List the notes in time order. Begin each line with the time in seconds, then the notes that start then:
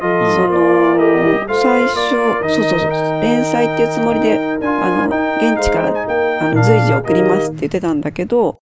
0.00 F3 F4 A4 D#5
0.46 A#3 A#4 D5
0.97 A3 G4 D#5
1.24 G3
1.47 A3 F4 C5 F5
1.93 A#3 A#4 D5
2.40 D#3 D#4 D#5
2.90 G5
4.11 D#4
4.60 D4 F4 G#5
5.09 D#4 G5
5.56 G#3 C5 F5
5.78 G5
5.94 G#5
6.07 A#3 A#4 G5
6.51 A#2 D4 F5
6.80 G#4
7.03 D#3 A#3 G4 D#5